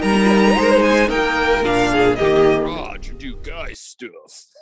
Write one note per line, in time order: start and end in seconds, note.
0.00 0.55 G3
0.00 1.62 D#4
0.00 0.55 A#4
0.00 0.82 A#5
0.55 1.09 G#3
0.55 1.08 C5
0.82 1.09 G#5
1.08 1.63 A#3
1.08 1.89 A#4
1.08 1.64 G5
1.62 2.17 A#2
1.62 2.16 D4
1.62 2.15 F5
1.92 2.18 G#4
2.15 2.75 D#3
2.15 2.74 A#3
2.15 2.72 G4
2.15 2.69 D#5